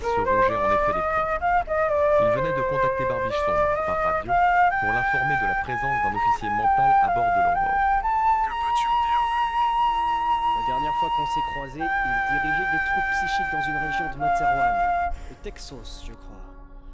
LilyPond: \new Staff \with { instrumentName = "flute" } { \time 4/4 \tempo 4 = 127 ais'8 c''8 d''4 dis''4 f''8 dis''8 | d''4 c''2 d''4 | dis''4 f''4 g''2 | gis''4 ais''8 gis''8 g''4 f''4 |
g''4 a''4 ais''2~ | ais''1~ | ais''4 g''2.~ | g''2 f''2 | }